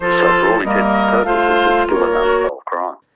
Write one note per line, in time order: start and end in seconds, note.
0.00 0.61 F3
0.00 0.64 F4
0.00 0.64 A4
0.00 0.62 C5
0.62 1.23 G3
0.62 1.24 A#3
0.62 1.26 A#4
0.62 1.23 D#5
1.23 1.86 A3
1.23 2.18 F4
1.23 1.87 C5
1.23 1.86 F5
1.87 2.49 A#3
1.87 2.49 A#4
1.87 2.49 C#5
2.18 2.49 F#4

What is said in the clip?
So, for all intents and purposes, it's still an unsolved crime.